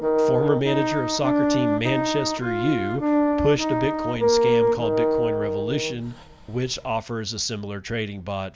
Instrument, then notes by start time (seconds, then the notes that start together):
bassoon
0.00 D#3
0.64 D#4
1.21 D4
1.83 D#4
2.40 F4
2.99 D4
3.58 D#4
4.19 A#3
4.77 D#3